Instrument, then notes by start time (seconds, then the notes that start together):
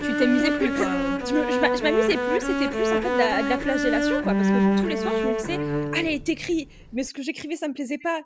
cello
0.00 D4
0.60 C#4
1.20 B3
1.80 A3
2.13 B3
2.42 C#4
2.72 A3
3.02 B3
3.30 C#4
3.63 D4
4.23 G3
4.84 A3
5.45 D3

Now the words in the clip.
Tu t'amusais plus, quoi. je m'amusais plus, c'était plus en fait de la, de la, flagellation, quoi. Parce que tous les soirs, je me disais, allez, t'écris. Mais ce que j'écrivais, ça me plaisait pas.